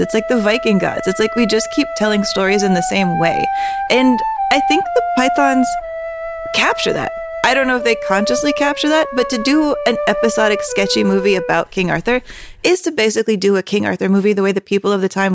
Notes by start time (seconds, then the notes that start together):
0.00 E5
2.43 F#5
2.93 G5
3.91 A5
4.37 G5
4.84 F5
5.80 E5
7.76 D5
8.69 C#5
9.71 D5
10.67 B4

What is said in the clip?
It's like the Viking gods. It's like we just keep telling stories in the same way. And I think the Pythons capture that. I don't know if they consciously capture that, but to do an episodic, sketchy movie about King Arthur is to basically do a King Arthur movie the way the people of the time